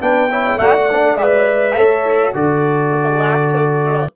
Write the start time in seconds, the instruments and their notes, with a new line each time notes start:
0.00 tuba B3, trombone D4, horn B4, trumpet G5
0.30 trombone E4, horn C#5
0.58 tuba A3, trombone F#4, horn D5, trumpet F#5
0.91 trombone D4
1.17 tuba G#3, trombone B4, trumpet E5
1.75 tuba A3, trombone A4, horn C#5
2.33 tuba D3, trombone F#4, horn A4, trumpet D5